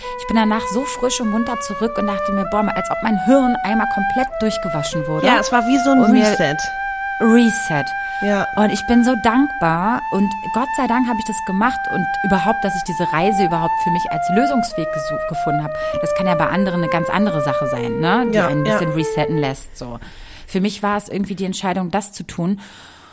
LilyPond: \new Staff \with { instrumentName = "flute" } { \time 4/4 \tempo 4 = 98 b'2 cis''4 d''4 | e''4 fis''4 g''4 e''4 | c''4 f''4 g''2~ | g''1 |
a''2. g''4~ | g''4 a''8 g''8 a''4 f''4 | dis''4 f''8 dis''8 d''4 c''4 | d''4 ais'4 c''4 a'4 | }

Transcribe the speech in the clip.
Ich bin danach so frisch und munter zurück und dachte mir, boah, als ob mein Hirn einmal komplett durchgewaschen wurde. Ja, es war wie so ein Reset. Reset. Ja. Und ich bin so dankbar und Gott sei Dank habe ich das gemacht und überhaupt, dass ich diese Reise überhaupt für mich als Lösungsweg gefunden habe. Das kann ja bei anderen eine ganz andere Sache sein, ne? Die Ja, ein ja. bisschen resetten lässt, so. Für mich war es irgendwie die Entscheidung, das zu tun